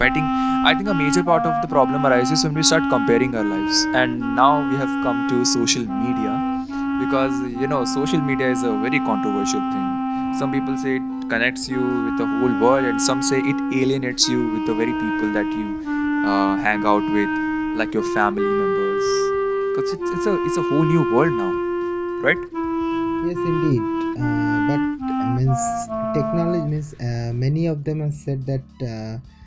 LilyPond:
\new Staff \with { instrumentName = "clarinet" } { \time 4/4 \tempo 4 = 72 c'4 cis'8 ais8 c'4 cis'4 | dis'4 cis'2 c'4 | cis'4 c'2.~ | c'2 cis'2~ |
cis'4 dis'2 d'4 | dis'4. f'8 g'2 | f'2. e'4 | f'8 e'8 d'4 c'8 ais8 a4 | }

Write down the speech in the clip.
I think i think a major part of the problem arises when we start comparing our lives. And now we have come to social media because you know social media is a very controversial thing. Some people say it connects you with the whole world and some say it alienates you with the very people that you uh, hang out with like your family members. Because it's, it's a it's a whole new world now right? Yes indeed. Uh, but uh, means technology means uh, many of them have said that uh,